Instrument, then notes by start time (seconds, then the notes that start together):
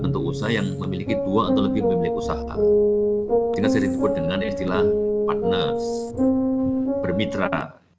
tuba
0.00 C#3
1.06 C#4
1.47 C4
1.80 A#3
2.55 G#3
3.29 A#3
3.61 C4
3.99 C#4
4.72 G#3
5.42 A#3
6.17 C4
6.85 C#4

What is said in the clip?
bentuk usaha yang memiliki dua atau lebih pemilik usaha. Sehingga sering disebut dengan istilah partners, bermitra,